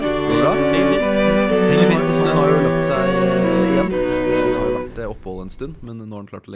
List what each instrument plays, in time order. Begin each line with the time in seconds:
0.00 cello D3, viola D4, violin F#4 D5
0.54 viola C#4
0.98 cello G3, viola B3, violin B4
1.48 cello F#3, violin A4
1.96 cello E3, violin G4 C#5
2.93 cello F#3, viola A#3, violin F#4
3.42 violin E4
3.88 cello B2, viola F#3, violin D#4 B4